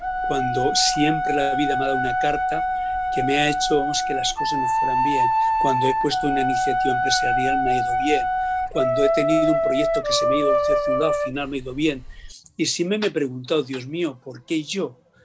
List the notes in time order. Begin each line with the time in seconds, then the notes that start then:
0.00 F#5
4.35 A5
6.08 F#5
8.73 E5
10.02 D5